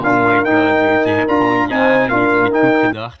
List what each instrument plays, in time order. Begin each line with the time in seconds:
0.00 tuba D4, trombone F4, horn A#4, trumpet F5
0.43 tuba D#4, trombone D#4, trumpet G5
1.04 trumpet G#5
1.27 tuba D4, trombone F4, trumpet A#5
1.68 tuba C4, trombone D#4, horn C5, trumpet G#5
2.08 tuba D4, trombone F4, horn A#4, trumpet F5
2.51 tuba D#4, trombone D#4, trumpet G5